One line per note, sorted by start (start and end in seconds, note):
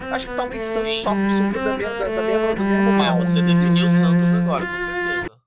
0.00 0.25 C4
0.26 0.51 B3
0.52 1.03 A3
1.06 1.54 G3
1.54 1.79 C4
1.80 2.05 A#3
2.05 2.56 A3
2.57 3.04 G3
3.04 4.58 F3
4.61 5.25 F4